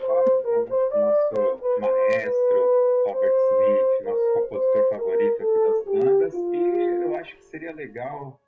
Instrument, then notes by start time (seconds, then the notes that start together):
horn
0.00 C5
0.43 A#4
0.70 C5
0.91 D5
1.33 C5
1.61 B4
1.80 C5
2.22 B4
3.12 C5
4.04 A#4
4.51 C5
4.97 A#4
5.40 A4
5.86 G4
6.32 F4